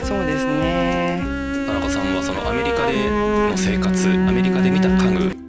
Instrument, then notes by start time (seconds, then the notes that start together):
cello
0.00 C4
1.18 C#4
2.37 A#3
2.93 G#3
3.53 F#3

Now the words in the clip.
そうですね。田中さんはそのアメリカでの生活アメリカで見た家具